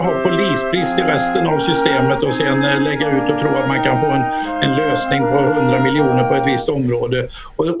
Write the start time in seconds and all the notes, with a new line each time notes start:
0.00 C4 G4 C5 E5
0.74 F3 C4 G#4 F5
1.45 A#4 G5
1.51 A#3 C#4
2.24 C4 D#4 G#4 G#5
2.94 A#3 D4 A#4
3.69 D#4 G5
4.41 G#3 C5 F5
4.81 D4
5.00 C4
5.18 A#3 D4 A#4
5.93 D#3 A#3 G5